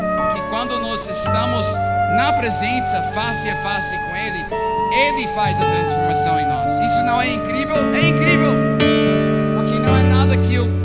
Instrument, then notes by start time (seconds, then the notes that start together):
flute
0.00 D#5
0.34 C#5
1.05 D#5
1.73 F5
2.43 F#5
3.10 G#5
4.51 A#5
5.20 G#5
5.88 F#5
6.55 F5
7.24 D#5